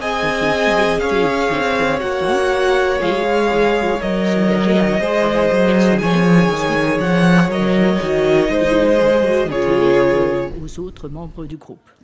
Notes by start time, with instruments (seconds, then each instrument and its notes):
0.00 cello C4, viola G#4, violin D#5 G#5
0.99 cello C#4, violin C#5 F5
1.51 cello C4
1.99 cello A#3, viola F#4, violin F#5
2.99 cello G#3, viola G#4, violin F5
4.00 cello F#3, viola A#4, violin D#5
4.99 cello G#3, viola G#4, violin C5
5.51 cello F#3
5.98 cello F3, violin C#5 G#5
6.49 cello D#3
7.00 cello F3, violin F#5
7.48 cello F#3, viola A#4, violin D#5
8.01 cello D#3, viola F#4
8.46 cello G#3, viola D#4, violin C5
9.01 viola G#4
9.23 viola F#4
9.48 cello C#3, viola F4, violin G#4 C#5